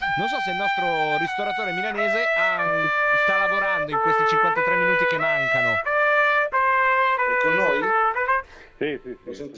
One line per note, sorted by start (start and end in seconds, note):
0.00 1.27 G5
1.27 1.93 F#5
1.97 2.58 E5
2.58 3.88 D5
3.92 4.55 A4
4.55 5.18 B4
5.18 5.84 E5
5.85 6.50 D5
6.52 7.17 C5
7.17 7.81 B4
7.81 8.13 A4
8.14 8.27 B4
8.27 8.43 C5